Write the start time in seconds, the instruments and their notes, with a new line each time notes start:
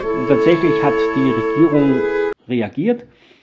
0.00 tuba A3, clarinet E4, viola A4, trumpet C#5
1.73 viola G#4, trumpet B4